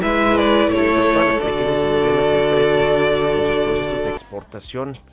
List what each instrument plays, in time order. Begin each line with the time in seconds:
0.00 cello G#3, viola E4, violin B4 E5
0.37 violin D5
0.67 cello A3, violin C#5
0.75 violin A4
1.40 cello D3, viola F#4, violin D5